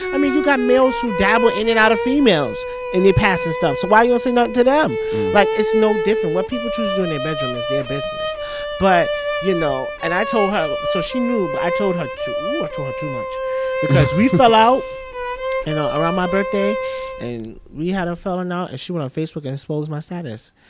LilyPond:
\new Staff \with { instrumentName = "violin" } { \time 4/4 \tempo 4 = 111 fis'4 gis'8 ais'8 b'4 ais'4 | b'1~ | b'4 a'2. | d''4 dis''4 d''8 dis''4 d''8~ |
d''2~ d''8 cis''4 d''8~ | d''8 c''2 d''4 c''8~ | c''1 | b'8 c''8 d''4 c''2 | }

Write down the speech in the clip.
I mean, you got males who dabble in and out of females and they pass and stuff. So why you don't say nothing to them? Mm. Like it's no different. What people choose to do in their bedroom is their business. But you know, and I told her, so she knew. But I told her to. Ooh, I told her too much because we fell out you know, around my birthday, and we had a falling out, and she went on Facebook and exposed my status.